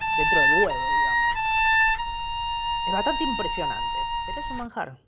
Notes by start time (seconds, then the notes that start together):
0.00 A5
0.69 A#5
1.35 A5
1.98 A#5